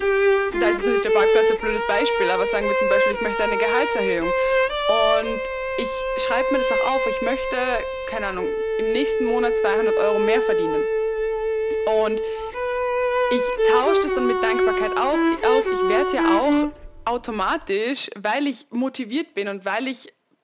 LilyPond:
\new Staff \with { instrumentName = "violin" } { \time 4/4 \tempo 4 = 115 g'4 f'8 g'8 a'4 ais'4~ | ais'4 c''4 ais'2 | c''4 d''4 c''2~ | c''1 |
a'1~ | a'1 | b'2 a'8 g'8 fis'4~ | fis'4 e'8 a'8 fis'4 e'8 d'8 | }